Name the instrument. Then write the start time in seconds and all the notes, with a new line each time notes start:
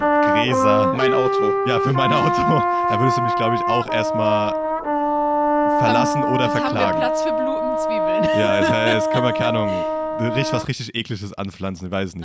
trombone
0.00 D4
0.49 C4
0.98 G4
1.94 F4
3.87 D#4
4.83 D4
6.78 D#4